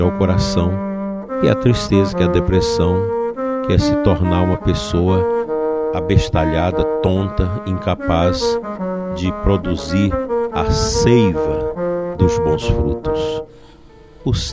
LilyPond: \new Staff \with { instrumentName = "bassoon" } { \time 4/4 \tempo 4 = 143 g2. c'4 | gis8 g8 f4 ais2 | c'4 d'4 dis'4 gis4 | ais4 dis2 dis'4 |
dis4 gis2 cis'8 c'8 | ais8 gis8 fis4 gis4 cis'16 cis16 cis'8 | c'8 ais8 a4 ais4 dis4 | f4 ais4 ais,4 dis4 | }